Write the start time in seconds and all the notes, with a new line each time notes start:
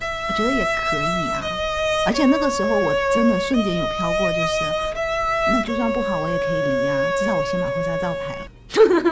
0.00 E5
1.41 D#5
2.13 C#5
3.53 D#5
4.95 E5
5.67 C#5